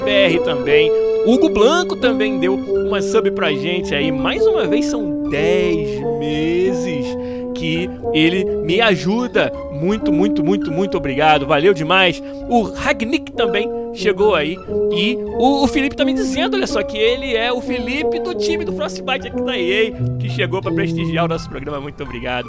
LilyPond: \new Staff \with { instrumentName = "tuba" } { \time 4/4 \tempo 4 = 90 c'8 b8 a4 g4 c'4 | g2 c'8 a8 d'4 | gis4 ais4 b2 | ais8 gis8 fis4 cis'4 d'4 |
cis'1 | ais4 fis4 gis4 ais4 | c'4 cis'4. b8 ais8 gis8 | fis4 b4 b,4 e4 | }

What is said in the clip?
BR também. O Hugo Blanco também deu uma sub pra gente aí. Mais uma vez, são 10 meses que ele me ajuda. Muito, muito, muito, muito obrigado. Valeu demais. O Ragnick também chegou aí e o, o, Felipe tá me dizendo, olha só, que ele é o Felipe do time do Frostbite aqui da EA, que chegou para prestigiar o nosso programa. Muito obrigado,